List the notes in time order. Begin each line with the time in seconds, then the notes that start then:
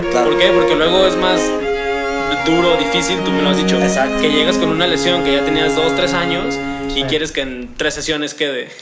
0.00 A#3 F4 A#4 C#5
0.81 C4 D#4 G#4 D#5
1.58 C#4 F5
2.36 A#3 A#4
3.15 F#3 D#5
3.96 G#3 C4 G#4
4.75 C#3 C#4 F5